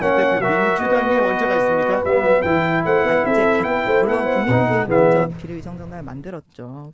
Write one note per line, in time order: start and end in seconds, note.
0.00 0.38 A#3
0.00 0.41 C#4
0.00 0.40 C#5
0.00 0.41 F#5
0.38 0.79 F#3
0.38 2.05 F#4
0.38 0.81 A#4
0.38 0.79 E5
0.79 2.04 B3
0.79 2.84 B4
0.79 2.00 D#5
2.04 2.23 G3
2.04 2.44 B3
2.04 2.41 E5
2.23 2.43 F#3
2.41 2.84 E3
2.41 4.47 E4
2.41 2.82 G5
2.84 3.03 A3
2.84 3.05 C5
2.84 3.25 F#5
3.03 3.23 B3
3.03 3.26 B4
3.25 3.63 C4
3.25 3.67 A4
3.25 3.63 E5
3.63 3.83 B3
3.63 3.86 B4
3.63 4.04 G5
3.86 4.06 A3
3.86 4.05 C5
4.05 4.47 B3
4.05 4.23 A4
4.05 4.89 F#5
4.23 4.43 C5
4.46 4.88 B2
4.46 4.88 D#4
4.46 4.66 B4
4.67 4.86 A4
4.86 5.28 E3
4.86 5.28 B3
4.86 5.26 G#4
4.86 5.30 E5